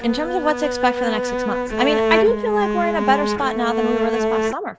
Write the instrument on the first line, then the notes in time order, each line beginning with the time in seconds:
cello
0.00 B3
1.70 A3
2.26 G#3
3.39 A3